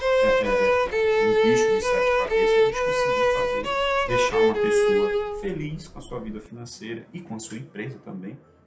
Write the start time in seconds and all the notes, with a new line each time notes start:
0.00 C5
0.43 B4
0.91 A4
1.81 B4
2.29 A4
2.72 B4
3.63 C#5
4.08 B4
4.32 A4
4.54 G#4